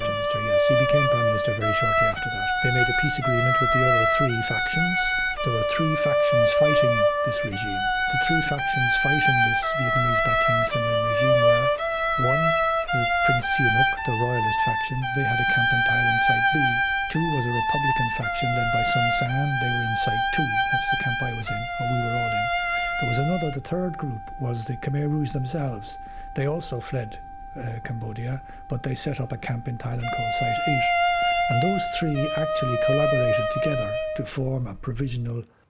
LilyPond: \new Staff \with { instrumentName = "violin" } { \time 4/4 \tempo 4 = 56 d''4. e''8 fis''4 e''4 | fis''4 d''2 fis''4 | g''4 e''4 d''4 e''4 | f''8 g''8 a''4 g''2 |
a''4 f''4 g''2 | f''2 g''2~ | g''1 | f''2 dis''2 | }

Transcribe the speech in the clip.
Prime Minister, yes, he became Prime Minister very shortly after that. They made a peace agreement with the other three factions. There were three factions fighting this regime. The three factions fighting this Vietnamese-backed Heng Samrin regime were one the Prince Sihanouk, the royalist faction, they had a camp in Thailand, Site B. Two was a Republican faction led by Son Sann. They were in Site 2. That's the camp I was in, or we were all in. There was another, the third group was the Khmer Rouge themselves. They also fled uh, Cambodia, but they set up a camp in Thailand called Site 8. And those three actually collaborated together to form a provisional